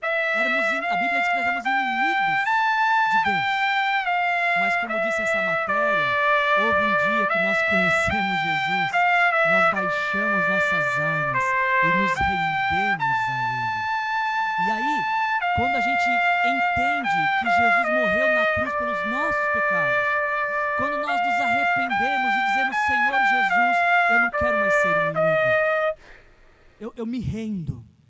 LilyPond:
\new Staff \with { instrumentName = "trumpet" } { \time 4/4 \tempo 4 = 74 e''4 f''4 g''4 a''4 | g''4 f''4 e''4 d''4~ | d''4 e''4 g''4 f''8 e''8 | d''2 c''4 g''4 |
a''2. f''4~ | f''4 g''8 f''8 dis''4 d''4~ | d''2 f''4 g''4 | gis''8 g''8 f''4 d''4 dis''4 | }